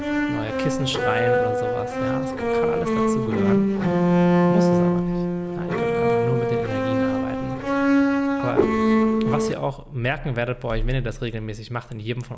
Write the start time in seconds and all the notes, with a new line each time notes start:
0.00 D4
0.47 C4
0.97 B3
1.90 C4
2.38 A#3
2.85 A3
3.34 G3
3.82 F3
5.76 A#3
6.65 C4
7.61 C#4
8.60 A3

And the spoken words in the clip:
in euer Kissen schreien oder sowas. Ja, es kann alles dazugehören. Muss es aber nicht. Na, ihr könnt auch einfach nur mit den Energien arbeiten. Aber was ihr auch merken werdet bei euch, wenn ihr das regelmäßig macht, in jedem von